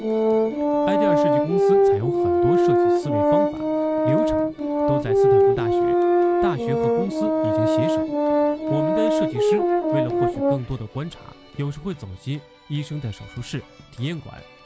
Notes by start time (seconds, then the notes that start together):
0.00 A3
0.50 D4
1.48 G4
2.02 F4
3.03 D4
3.51 D#4
4.58 D4
5.05 G4
5.56 F4
6.55 A#3
7.06 D#4
8.06 D4
8.56 D#4
9.34 G#4
9.58 F4
9.82 D#4
10.08 F4
10.33 C#4